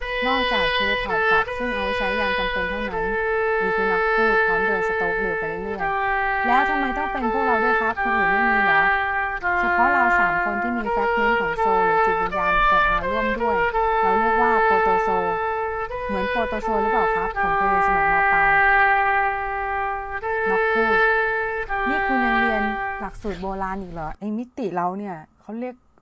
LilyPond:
\new Staff \with { instrumentName = "oboe" } { \time 4/4 \tempo 4 = 83 b'4. a'8 b'2 | a'1 | g'2 a'4 g'4~ | g'4 f'2 ais'4 |
a'4 d''4 c''8 ais'8 a'4~ | a'2 b'4 a'4 | g'1 | a'2 g'2 | }